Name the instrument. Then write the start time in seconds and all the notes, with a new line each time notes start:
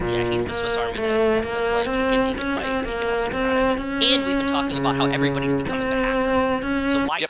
cello
0.00 A#2
0.48 A#3
0.96 A3
1.43 A#3
1.85 C4
2.37 C#4
2.61 C4
2.84 A#3
3.32 C4
3.77 C#4
4.71 C#3
5.68 C4
6.62 C#4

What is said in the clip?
Yeah, he's the Swiss Army knife one. That's like he can he can fight, but he can also drive. And and we've been talking about how everybody's becoming the hacker. So why Yep.